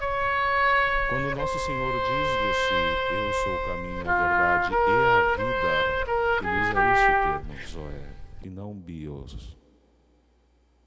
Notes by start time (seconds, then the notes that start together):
0.00 C#5
1.38 C5
4.04 F4
4.70 A#4
5.37 C5
6.07 A#4
6.43 G#4
6.74 G4